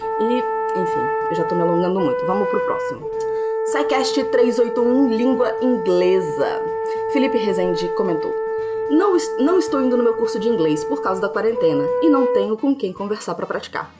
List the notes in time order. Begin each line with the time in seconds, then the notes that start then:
0.00 A4
1.96 B4
3.01 A4
11.53 B4